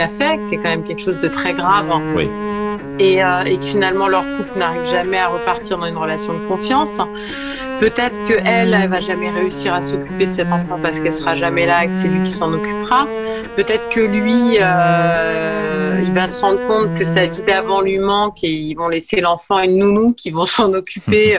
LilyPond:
\new Staff \with { instrumentName = "cello" } { \time 4/4 \tempo 4 = 107 gis2 cis'4 dis4 | gis4 cis2 cis'4 | b4 ais4 gis2~ | gis4 cis'8 c'8 ais8 gis8 fis4 |
gis4 cis4 fis8 f8 dis4 | cis4 fis4 gis4 a4 | ais4 b4 e4 a8 gis8 | fis4 b4 e4 a4 | }